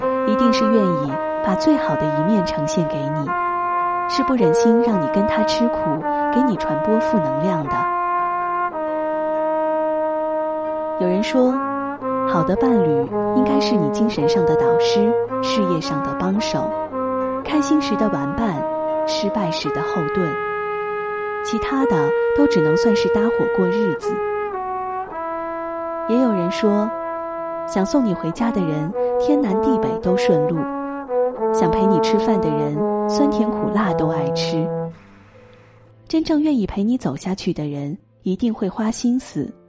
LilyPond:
\new Staff \with { instrumentName = "trombone" } { \time 4/4 \tempo 4 = 55 c'4 dis'2 f'4 | ais8 dis'4 d'8 dis'4 f'4 | dis'2~ dis'8 cis'8 c'8 ais8 | gis4 ais4 c'8 cis'8 dis'8 c'8 |
cis'4 dis'4 gis'2 | ais'2 gis'8 fis'8 e'4~ | e'2 cis'8 b8 a8 b8 | cis'8 b16 a4~ a16 gis4 e4 | }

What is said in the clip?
一定是愿意。把最好的一面呈现给你，是不忍心让你跟他吃苦，给你传播负能量的。有人说，好的伴侣应该是你精神上的导师，事业上的帮手，开心时的玩伴，失败时的后盾，其他的都只能算是搭伙过日子。也有人说，想送你回家的人，天南地北都顺路。想陪你吃饭的人，酸甜苦辣都爱吃。真正愿意陪你走下去的人，一定会花心思，